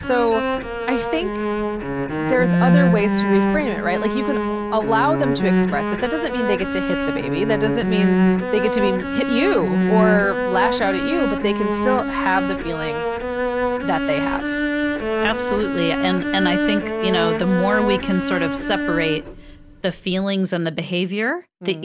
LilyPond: \new Staff \with { instrumentName = "cello" } { \time 4/4 \tempo 4 = 100 cis'8 c'8 ais4 gis4 cis8 dis8 | f4 g4 gis2 | cis4 fis8 gis8 ais8 b8 cis'4 | cis4 fis4 b4 cis'4 |
fis4 b4 cis'4 gis4 | cis'4 ais4 b4 cis'4 | d'4 a8 b8 cis'4 d'4 | a4 b4 cis'4 d'4 | }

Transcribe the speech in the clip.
So I think there's other ways to reframe it, right? Like you can allow them to express it. That doesn't mean they get to hit the baby. That doesn't mean they get to be hit you or lash out at you, but they can still have the feelings that they have. Absolutely. And and I think, you know, the more we can sort of separate the feelings and the behavior, the Mm.